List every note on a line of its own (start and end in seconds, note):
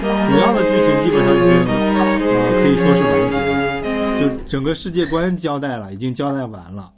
0.00 0.54 G3
0.00 0.55 A#3
0.00 0.55 A#4
0.00 0.29 D#5
0.30 0.51 C#5
0.51 1.09 G#3
0.51 1.10 D#4
0.51 1.64 G#4
0.51 1.06 C5
1.11 1.37 G3
1.11 1.65 F4
1.11 1.65 C#5
1.37 1.65 F3
1.65 2.18 G3
1.65 2.72 D#4
1.65 2.19 A#4
1.65 1.92 D#5
1.93 2.19 C#5
2.18 2.45 G#3
2.18 4.10 G#4
2.18 2.74 C5
2.49 2.74 F#3
2.72 3.01 F3
2.72 3.81 C#4
2.72 3.30 C#5
3.01 3.28 D#3
3.29 3.82 C#3
3.29 3.82 F5
3.82 4.37 G#3
3.82 4.38 C4
3.82 4.36 D#5
4.10 4.37 F#4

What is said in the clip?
主要的剧情基本上已经，呃，可以说是完结了，就整个世界观交代了，已经交代完了。